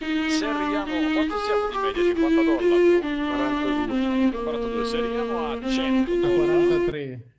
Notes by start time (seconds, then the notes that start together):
0.01 D#4
0.42 D4
0.86 D#4
1.29 G#4
1.73 G4
1.95 F4
2.15 E4
2.59 F4
3.02 D4
3.88 C4
4.32 A#3
5.62 C4
6.07 F4